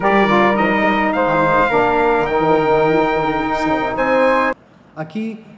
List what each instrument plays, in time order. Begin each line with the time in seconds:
0.00 bassoon G3, saxophone G4, flute A#4, trumpet D5
0.27 saxophone F4
0.52 saxophone D#4, trumpet D#5
1.12 bassoon G#3, flute C5, trumpet F5
1.69 bassoon A#3, saxophone D4, flute A#4
2.26 bassoon D#3, saxophone D#4, trumpet G5
3.39 bassoon D#4
3.96 bassoon C4, flute C5, trumpet G#5